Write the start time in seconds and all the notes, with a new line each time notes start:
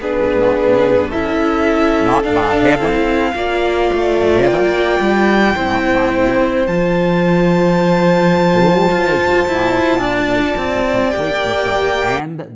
0.00 B3 D4 G#4 B4
1.09 C#4 E4 A4 E5
2.23 D4 F5
2.77 C4 E4
3.34 A#3 F4 D5
3.93 A3
4.44 A#3 G5
5.00 G3
5.55 C4 E4 C5
6.66 F3 F4 A5
8.91 F4
9.47 E4
9.98 D4 D5
10.57 C4
11.09 G4 G5
11.16 A#3